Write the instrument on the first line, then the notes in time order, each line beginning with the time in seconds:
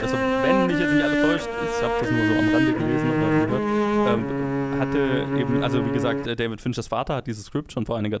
cello
0.00 C4
0.69 D4
1.39 A#3
2.04 D#4
2.78 D#3
3.48 G#3
4.17 C#3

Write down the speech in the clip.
also, wenn mich jetzt nicht alles täuscht, ich habe das nur so am Rande gelesen oder gehört, ähm, hatte eben, also wie gesagt, äh, David Finchers Vater hat dieses Skript schon vor einiger